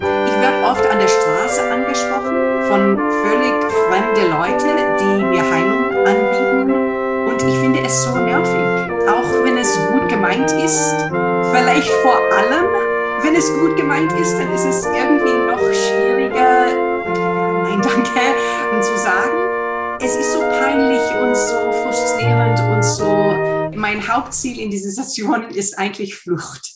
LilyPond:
<<
  \new Staff \with { instrumentName = "trumpet" } { \time 4/4 \tempo 4 = 81 g''4 f''2 e''4 | d''4 c''4 d''4 e''4 | f''4 e''2 f''4 | d''2 g''4 f''4 |
dis''4 d''4 c''2 | d''4 dis''4 f''2 | d''2. dis''8 f''8 | fis''4 f''2 dis''4 | }
  \new Staff \with { instrumentName = "horn" } { \time 4/4 b'4 c''4 d''4 c''4 | a'2 g'2~ | g'2. a'4 | f'4 ais'2 a'4 |
c''4 ais'2 a'8 g'8 | f'4 g'4 f'4 a'4 | ais'2. gis'4 | ais'8 b'8 gis'8 b'8 ais'8 gis'8 g'4 | }
  \new Staff \with { instrumentName = "trombone" } { \time 4/4 d'4 a'4 g'2 | f'4 e'4 d'4 c'4 | b4 c'2. | ais8 c'8 d'4 dis'8 d'8 c'4 |
f'2 g'4 f'8 dis'8 | d'8 c'8 ais4 c'4 f'4~ | f'2. dis'4~ | dis'2 d'4 dis'4 | }
  \new Staff \with { instrumentName = "tuba" } { \time 4/4 g4 a4 b4 c'4 | d'4 a4 b4 c'4 | g4 c'4 c4 f4 | ais8 a8 g8 f8 dis4 f4 |
a4 ais4 dis4 f4 | ais8 a8 g4 a4 f4 | ais2. b4 | ais8 gis8 ais4 ais,4 dis4 | }
>>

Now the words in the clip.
Ich werde oft an der Straße angesprochen von völlig fremden Leuten, die mir Heilung anbieten. Und ich finde es so nervig, auch wenn es gut gemeint ist. Vielleicht vor allem, wenn es gut gemeint ist, dann ist es irgendwie noch schwieriger, ja, nein, danke, zu sagen. Es ist so peinlich und so frustrierend und so. Mein Hauptziel in dieser Session ist eigentlich Flucht.